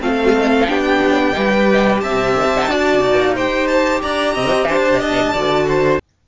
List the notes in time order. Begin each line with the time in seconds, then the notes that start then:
0.00 A3 C4 A4 F5
0.67 B3 D4 G4 G5
1.35 G3 G4 B4
2.00 C4 E5 A5
2.67 D4 F#4 D5
3.00 D#4
3.34 G4 C5 G5
3.67 A5
4.01 D4 D5 A#5
4.34 C4 D#5
4.68 D4 C5 A5
4.99 D#5
5.32 D3 F#4 D5
5.67 C5